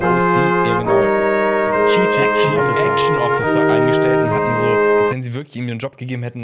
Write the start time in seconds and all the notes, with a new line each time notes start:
0.00 F3 F4 G#4 C5
0.84 G3 D#4 A#4 C#5
1.72 G#3 C5
2.14 G#4
2.55 C#3 F4 A#4
3.42 D#3 D#4 G4
4.27 G#3 G#4 C5